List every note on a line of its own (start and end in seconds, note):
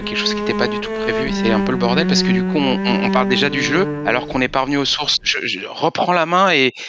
0.00 0.83 G#3
0.83 1.26 A3
1.28 1.71 G3
1.73 2.59 F#3
2.59 3.45 G3
3.45 4.32 D3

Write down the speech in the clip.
quelque chose qui était pas du tout prévu et c'est un peu le bordel parce que du coup on on on parle déjà du jeu alors qu'on est pas revenu aux sources. Je je reprends la main et